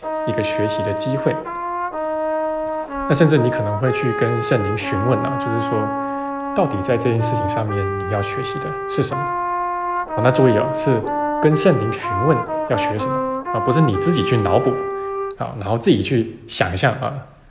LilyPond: \new Staff \with { instrumentName = "trombone" } { \time 4/4 \tempo 4 = 125 dis'2. f'4 | dis'2 cis'4 dis'4 | gis'2 cis'2~ | cis'2. d'4 |
g'2. f'4~ | f'4 dis'2 d'4 | g'4 f'4 dis'8 d'8 c'4 | f'4 g'2. | }